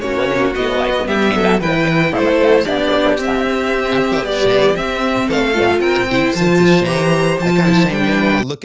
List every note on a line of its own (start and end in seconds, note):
0.00 0.55 A#3
0.00 0.54 C#4
0.00 1.07 F#4
0.00 0.53 C#5
0.55 1.60 B3
0.55 1.08 B3
0.55 1.07 D#5
1.07 1.34 G3
1.07 1.33 G4
1.07 1.60 E5
1.34 1.61 F#3
1.34 1.60 A4
1.60 2.12 E3
1.60 2.64 E4
1.60 2.12 B4
1.60 2.14 G5
2.12 2.65 A3
2.12 2.62 A4
2.12 2.64 C5
2.62 3.18 B3
2.62 3.17 D4
2.62 5.26 G4
2.62 3.17 D5
3.17 4.22 C4
3.17 4.25 E5
4.22 4.75 G3
4.22 4.75 B3
4.22 4.75 D5
4.75 5.53 C4
4.75 5.29 C4
4.75 5.28 E5
5.27 5.80 A3
5.27 5.80 A4
5.27 5.80 F5
5.53 6.05 F4
5.80 6.32 C4
5.80 6.06 A#4
5.80 6.32 G5
6.10 6.36 E4
6.10 8.17 C5
6.34 6.83 F3
6.34 6.86 F4
6.34 6.85 A5
6.83 7.36 E3
6.83 7.39 G4
6.83 7.37 A#5
7.39 7.89 F3
7.39 7.63 F4
7.39 7.92 A5
7.63 7.89 E4
7.89 8.42 G3
7.89 8.42 D4
7.89 8.43 G5
8.17 8.43 B4